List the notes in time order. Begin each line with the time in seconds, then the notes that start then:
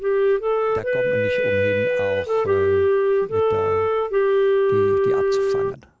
0.00 G4
0.39 A4
0.83 B4
2.26 A4
2.45 G4
3.28 A4
4.10 G4